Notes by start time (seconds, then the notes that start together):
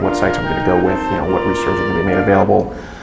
0.00 D4 F4 A#4 F5
0.41 D#4 G5
0.83 C4 C5 A5
1.22 A#3 F4 D5 A#5
2.05 D4 A#4 F5
2.26 G#4